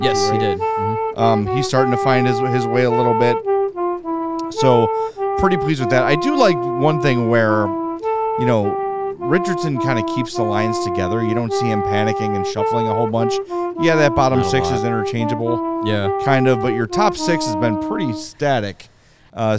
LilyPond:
\new Staff \with { instrumentName = "saxophone" } { \time 4/4 \tempo 4 = 105 g'4 a'4 g'8 fis'8 g'4~ | g'4 a'4 g'8 f'8 e'4 | a'4 g'4 f'2~ | f'4 e'4 a'4 g'4 |
f'4 e'4 f'2 | g'2 a'4 g'8 f'8 | e'4 g'4. d'8 e'4 | g'4. f'8 dis'2 | }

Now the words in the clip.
Yes, too, he right? did. hmm Um, he's starting to find his his way a little bit. So, pretty pleased with that. I do like one thing where, you know, Richardson kind of keeps the lines together. You don't see him panicking and shuffling a whole bunch. Yeah, that bottom Not six is interchangeable, Yeah, kind of, but your top six has been pretty static uh,